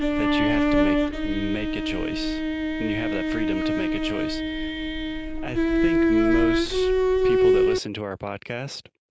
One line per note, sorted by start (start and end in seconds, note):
0.00 1.11 D4
1.11 5.55 D#4
5.55 6.66 E4
6.71 7.78 F#4